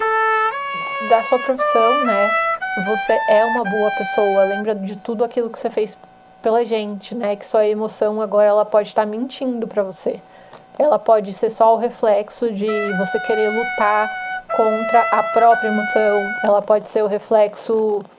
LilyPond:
\new Staff \with { instrumentName = "trumpet" } { \time 4/4 \tempo 4 = 116 a'4 cis''2 d''4 | e''4 fis''8 g''8 a''4 g''4~ | g''4 fis''2.~ | fis''1~ |
fis''1~ | fis''1~ | fis''8 e''8 fis''2. | e''2 fis''2 | }